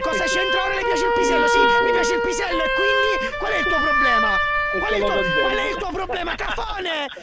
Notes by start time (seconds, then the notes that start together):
0.00 C5
0.81 A#4
2.49 C5
3.31 D5
4.99 C5